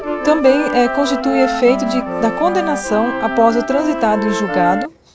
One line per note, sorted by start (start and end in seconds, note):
0.00 0.18 D4
0.00 0.20 F4
0.00 0.41 A4
0.00 0.81 D5
0.18 0.39 C4
0.18 0.41 E4
0.43 0.83 B3
0.43 0.83 D4
0.43 1.22 G4
0.82 1.02 C4
0.82 2.42 C4
0.82 1.21 E5
1.02 1.22 B3
1.21 1.63 A3
1.21 1.63 A4
1.21 1.62 F5
1.64 2.05 G3
1.64 2.04 E4
1.64 2.00 E5
2.00 2.41 F3
2.00 2.44 A4
2.00 2.81 D5
2.41 2.81 G3
2.41 2.83 B3
2.41 4.07 G4
2.82 3.67 C3
2.82 3.24 E4
2.82 3.23 C5
3.26 3.45 C4
3.26 4.09 E5
3.45 3.65 D4
3.67 4.07 C4
3.67 4.44 E4
4.07 4.45 A3
4.07 4.85 A4
4.07 4.47 C5
4.44 4.85 D3
4.44 4.85 D4
4.44 4.85 F5